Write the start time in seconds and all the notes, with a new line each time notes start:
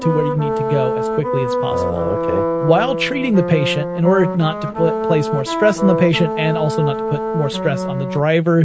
0.00 B3
0.38 A3
1.22 B3
1.94 E3
3.32 F3
4.02 F#3
4.38 G#3
4.73 A3
5.45 E4
5.75 E3
6.12 A3
7.52 F#3